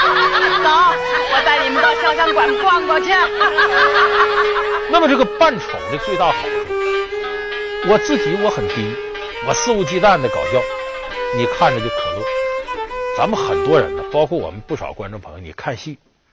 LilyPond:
\new Staff \with { instrumentName = "violin" } { \time 4/4 \tempo 4 = 135 fis'2 b'4 ais'4~ | ais'4 gis'4 fis'4 gis'4~ | gis'1~ | gis'4 cis''8 c''8 ais'8 gis'8 g'4 |
gis'1~ | gis'4 ais'4 c''2~ | c''4 b'4 c''8 d''4 c''8~ | c''8 b'16 a'16 b'4 g'2 | }